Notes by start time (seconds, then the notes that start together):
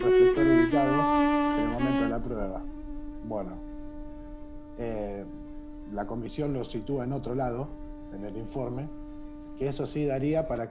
0.00 F#4
0.36 E4
0.70 D4
1.78 C#4
2.11 D4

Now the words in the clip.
reflector ubicado en el momento de la prueba. Bueno, eh, la comisión lo sitúa en otro lado, en el informe, que eso sí daría para